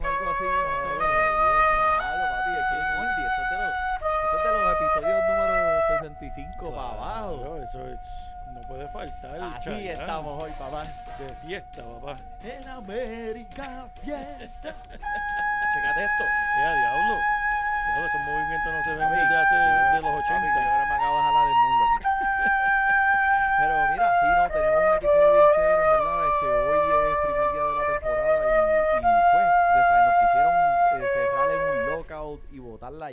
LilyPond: \new Staff \with { instrumentName = "flute" } { \time 4/4 \tempo 4 = 60 cis''4 dis''4 fis''2 | dis''4 e''4 fis''2~ | fis''1~ | fis''2. gis''4~ |
gis''2. g''4 | gis''4 ais''4 g''2 | f''8 dis''8 d''8 dis''8 d''2 | dis''4 f''2 cis''4 | }